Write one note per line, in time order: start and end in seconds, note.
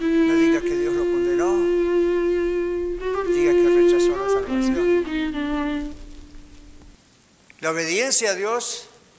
0.00 0.59 E4
0.60 2.98 F4
3.00 3.14 F#4
3.14 3.25 G4
3.25 4.14 F4
4.14 4.43 G4
4.47 4.75 C4
4.75 5.05 F4
5.05 5.32 D#4
5.32 5.92 D4